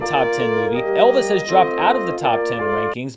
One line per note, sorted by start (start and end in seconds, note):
0.00 1.47 A#3
0.00 0.37 A#3
0.00 0.71 F4
0.00 0.72 D5
0.37 0.74 A3
0.71 1.49 G3
0.71 1.45 G4
0.71 2.22 D#5
1.46 2.21 A3
1.46 2.20 C4
1.46 2.94 F4
2.20 2.57 A#3
2.20 2.58 A#3
2.20 2.94 D5
2.59 2.94 A3
2.59 2.94 F4